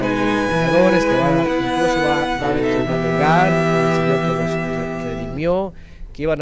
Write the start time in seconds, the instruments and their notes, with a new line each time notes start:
0.00 cello G#3, viola D#4, violin B4 G#5
0.49 cello E3, viola E4
0.73 cello F#3
0.97 cello G#3
1.20 cello E3
1.45 cello B3, violin F#5
2.38 cello B2, viola D#4, violin A4
2.63 violin E5
2.85 cello E3, viola B3, violin G4